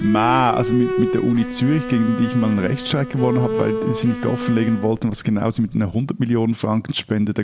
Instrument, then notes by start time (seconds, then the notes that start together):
viola
0.00 E4
0.45 F#4
1.36 B3
3.17 A3
4.05 B3